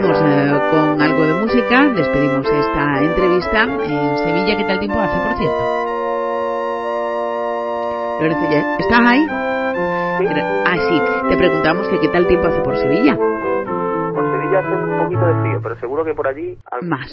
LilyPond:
<<
  \new Staff \with { instrumentName = "trumpet" } { \time 4/4 \tempo 4 = 123 g'4 d''4 e''4 d''4 | e''4 c''4 d''4 e''8 f''16 g''16 | f''2 a''4 b''4 | ais''1~ |
ais''4 a''4 ais''4 g''4 | a''4 g''4 f''4 e''4 | d''2 e''4 c''4 | a'4 b'2 a'4 | }
  \new Staff \with { instrumentName = "horn" } { \time 4/4 d'4 g'2 b'4 | c''4 e'4 d'4 a'4~ | a'2 d''4 dis''4 | cis''2 d''2~ |
d''2. c''4~ | c''4 b'4 a'4 g'4 | a'4 g'8 f'8 e'2 | a'2 gis'4 e'4 | }
  \new Staff \with { instrumentName = "trombone" } { \time 4/4 b4 d'4 c'4 g'4~ | g'4 a'4 g'8 f'8 e'8 cis'8 | d'2 f'2~ | f'1~ |
f'2. e'4 | f'4 d'4 c'2~ | c'4 b2 a8 b8 | c'4 f'4 e'8 d'8 cis'4 | }
  \new Staff \with { instrumentName = "tuba" } { \time 4/4 g4 b4 c'4 g4 | c'4 a4 b4 cis'8 a8 | d'2~ d'8 c'8 ais4~ | ais1~ |
ais4 d'4 g4 c'4 | f4. g8 a8 b8 c'4 | fis4 g4 gis4 a8 g8 | f8 e8 d4 e4 a,4 | }
>>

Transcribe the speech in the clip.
vamos eh, con algo de música. Despedimos esta entrevista en Sevilla. ¿Qué tal tiempo hace, por cierto? Lorenzo, ¿estás ahí? Sí. Ah, sí. Te preguntamos que qué tal tiempo hace por Sevilla. Por Sevilla hace un poquito de frío, pero seguro que por allí más.